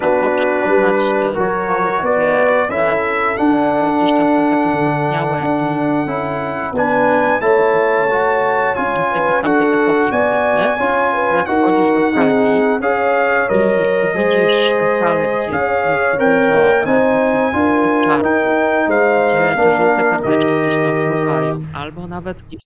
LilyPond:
<<
  \new Staff \with { instrumentName = "trumpet" } { \time 4/4 \tempo 4 = 89 b'2 cis''4 d''4 | e''4 fis''2.~ | fis''2 gis''4 a''4~ | a''4 gis''4 fis''4 gis''4~ |
gis''4 fis''2 f''4 | dis''2. f''4 | g''4 gis''2 g''4 | f''2 dis''2 | }
  \new Staff \with { instrumentName = "horn" } { \time 4/4 fis'4 b'4 ais'4 b'4 | a'1~ | a'2 b'4 cis''4~ | cis''4. b'8 a'4 d''4 |
cis''8 b'8 ais'4 gis'4 cis''4~ | cis''4 c''2 cis''4~ | cis''4 c''4 ais'2 | c''4 ais'2. | }
  \new Staff \with { instrumentName = "trombone" } { \time 4/4 d'2 fis'2 | e'4 d'2.~ | d'4 e'4 d'4 e'4 | fis'4 f'4 fis'2 |
f'4 fis'4 dis'4 gis'4 | ais'4 gis'2. | ais'4 dis'4 f'4 dis'4~ | dis'4 d'4 g'2 | }
  \new Staff \with { instrumentName = "tuba" } { \time 4/4 b4 g4 fis4 b4 | cis'4 d'2 d4 | d'4 cis'4 b4 a4~ | a4 cis'4 d'4 b4 |
cis'4 dis'4 c'4 cis'4 | fis4 gis2 cis'4 | c'8 ais8 c'4 d'4 dis'4 | gis4 ais4 dis2 | }
>>